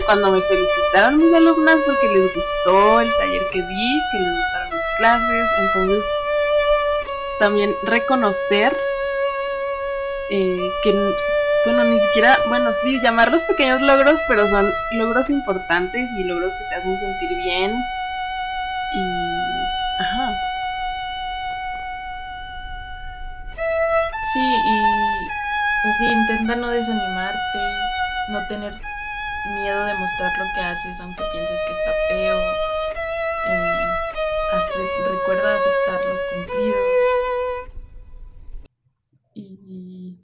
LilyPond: \new Staff \with { instrumentName = "violin" } { \time 4/4 \tempo 4 = 51 d''4 cis''4 d''4 fis''4 | e''4 d''4 cis''2~ | cis''4 d''2 e''4~ | e''4 fis''2.~ |
fis''1 | e''8 a''4 gis''4 fis''4.~ | fis''8 gis''2 dis''4. | e''4 dis''8 cis''4. b'4 | }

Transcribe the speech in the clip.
cuando me felicitaron mis alumnas porque les gustó el taller que di, que les gustaron mis clases. Entonces, también reconocer eh, que, bueno, ni siquiera, bueno, sí, llamarlos pequeños logros, pero son logros importantes y logros que te hacen sentir bien. Y, ajá. Sí, y pues sí, intenta no desanimarte, no tener miedo de mostrar lo que haces, aunque pienses que está feo. Eh, recuerda aceptar los cumplidos. Y,